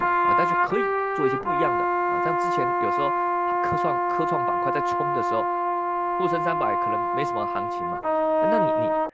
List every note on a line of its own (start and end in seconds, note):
0.00 0.69 F4
0.69 1.41 G4
1.45 8.03 F4
8.03 9.09 D#4